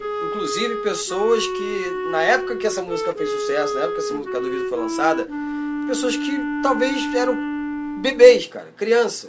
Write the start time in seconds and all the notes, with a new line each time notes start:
0.00 G#4
1.07 F#4
2.87 A4
3.14 G#4
4.22 F#4
4.72 E4
5.27 D4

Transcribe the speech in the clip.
inclusive, pessoas que, na época que essa música fez sucesso, na época que essa música do Vido foi lançada, pessoas que talvez eram bebês, cara, criança.